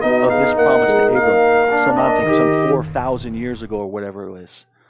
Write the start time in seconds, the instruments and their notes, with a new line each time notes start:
0.00 tuba B3, trombone D#4, horn F#4, trumpet D#5
0.29 horn G#4, trumpet F5
0.56 tuba A#3, horn A#4, trumpet F#5
0.87 tuba G#3
1.12 tuba A#3, trumpet F5
1.70 trombone D4
1.95 trumpet D#5
2.22 tuba D#3, trombone G4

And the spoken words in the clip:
of this promise to Abram. Some, I don't think, some 4,000 years ago or whatever it was.